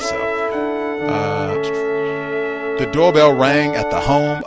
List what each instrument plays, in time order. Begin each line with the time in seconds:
0.00 tuba C#4, trombone E4, horn A4, trumpet E5
0.51 tuba D4, trumpet F#5
0.98 tuba D3, trombone D4
1.47 tuba A3, trombone C#4, trumpet E5
3.44 trombone D4, tuba D4, trumpet F#5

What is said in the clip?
so. Uh, the doorbell rang at the home